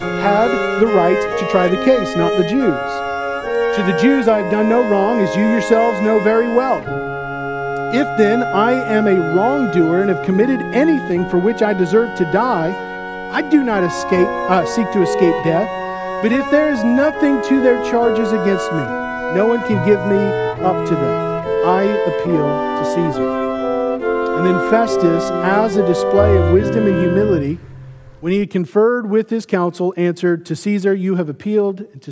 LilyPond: <<
  \new Staff \with { instrumentName = "clarinet" } { \time 4/4 \tempo 4 = 70 f''4 dis''2 f''4 | g''4 gis''2. | f''1 | gis''4 fis''2. |
gis''4 ais''2 gis''4~ | gis''4 fis''2. | e''4 c''4 d''4 e''4 | f''4 e''4 d''4 c''4 | }
  \new Staff \with { instrumentName = "violin" } { \time 4/4 cis''4 c''8 cis''8 dis''4 cis''4~ | cis''4 c''2. | gis'1~ | gis'4 ais'2. |
cis''4. b'8 cis''2 | gis'4 cis''4 b'4. a'8 | gis'4 a'4 g'2 | f'4 g'4. f'8 e'4 | }
  \new Staff \with { instrumentName = "trombone" } { \time 4/4 gis'1 | ais'4 dis'2. | cis'1~ | cis'1 |
f'4 fis'2 cis'8 dis'8 | e'2. dis'4 | e'2 d'4 c'8 b8 | c'2 b4 g4 | }
  \new Staff \with { instrumentName = "tuba" } { \time 4/4 f8 g8 gis8 ais8 c'8 gis8 cis'4 | ais4 gis2. | cis1 | f4 fis2. |
cis'8 b8 ais8 gis8 fis4 cis'4~ | cis'8 b8 a4 b4 b,4 | e4 a4 b4 c'4 | a4 g8 f8 g8 f,8 c4 | }
>>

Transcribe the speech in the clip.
had the right to try the case, not the Jews. To the Jews I have done no wrong, as you yourselves know very well. If then I am a wrongdoer and have committed anything for which I deserve to die, I do not escape, uh, seek to escape death. But if there is nothing to their charges against me, no one can give me up to them. I appeal to Caesar. And then Festus, as a display of wisdom and humility, when he had conferred with his council, answered, To Caesar you have appealed, and to